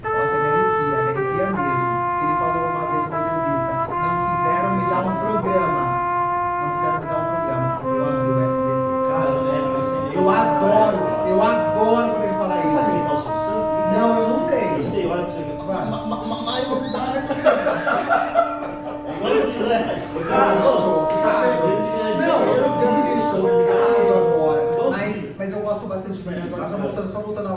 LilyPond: \new Staff \with { instrumentName = "trombone" } { \time 4/4 \tempo 4 = 77 a'4. g'8 f'2 | e'4 f'4. e'8 f'4~ | f'4 e'4 c'2~ | c'4 d'4 dis'2 |
d'4 dis'2 d'4~ | d'1~ | d'2 dis'2~ | dis'4 d'4 ais2 | }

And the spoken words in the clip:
ó, até me arrepia, me arrepia mesmo. Ele falou uma vez numa entrevista, não quiseram me dar um programa. Não quiseram me dar um programa. Eu abri o SBT. Cara, é, foi mesmo. Eu adoro, eu adoro quando ele fala Você isso. sabe imitar o Silvio Santos? Não, eu não sei. Eu sei, olha pra você ver. Vai. Ma- ma- ma- Maio É igualzinho, né? Ganha Não, eu, fiquei chocado agora. Mas, mas eu gosto bastante de agora, só voltando, só voltando a.